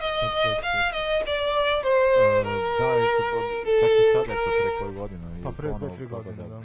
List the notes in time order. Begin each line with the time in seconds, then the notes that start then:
0.00 D#5
0.62 F5
0.92 D#5
1.26 D5
1.83 C5
2.43 A#4
3.64 A4
4.28 A#4